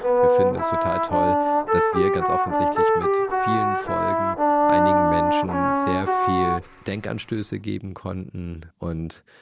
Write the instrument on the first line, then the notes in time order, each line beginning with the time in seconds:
trombone
0.00 B3
0.58 E4
1.10 D4
1.67 A4
1.93 G4
2.20 F#4
2.48 D4
2.75 A4
3.01 G4
3.30 F#4
3.86 E4
4.37 D4
5.51 C#4
6.06 F#4